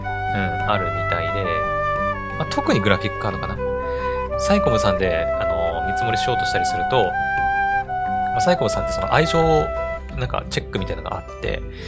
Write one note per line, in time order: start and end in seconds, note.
0.03 0.72 F#5
0.72 1.43 E5
1.43 2.13 D5
2.13 3.56 C#5
3.56 4.28 B4
4.28 5.00 D5
5.02 5.71 E5
5.71 7.12 F#5
7.12 7.83 G5
7.86 8.56 F#5
8.56 9.99 E5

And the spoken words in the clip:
うん、あるみたいで、まあ、特にグラフィックカードかな？サイコムさんで、あのー、見積もりしようとしたりすると、まあ、サイコムさんってその相性、なんかチェックみたいなのがあって、